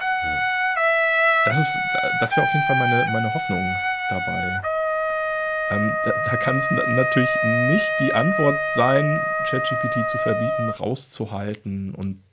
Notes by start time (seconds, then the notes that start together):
0.00 F#5
0.76 E5
1.51 F#5
2.30 G5
3.07 F#5
4.63 D#5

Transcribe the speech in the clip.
Ja. Das ist, das wäre auf jeden Fall meine, meine Hoffnung dabei. Ähm, da, da kann es natürlich nicht die Antwort sein, ChatGPT zu verbieten, rauszuhalten und,